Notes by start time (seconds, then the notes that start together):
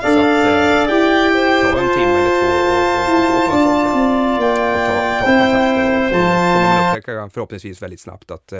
0.00 D4 A4 D5 F5
0.87 E4 G4 G5
1.34 C5
1.75 F4 A5
3.06 E4
3.50 D4 D5
3.93 C4
4.36 A#3 G5
5.24 C4 E4 C5
6.11 F3 F4 A5